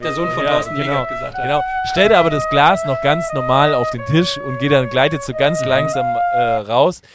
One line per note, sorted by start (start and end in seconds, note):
0.00 0.64 D#5
0.64 1.30 E5
1.32 1.96 F#5
1.96 2.29 E5
2.29 2.62 D#5
2.65 3.28 E5
3.28 3.94 D#5
3.97 5.29 C#5
5.31 5.93 D#5
5.93 6.59 F5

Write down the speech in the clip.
der Sohn von ja, Thorsten genau, Legert gesagt hat. Genau, stellt aber das Glas noch ganz normal auf den Tisch und geht dann, gleitet so Mhm. ganz langsam äh, raus.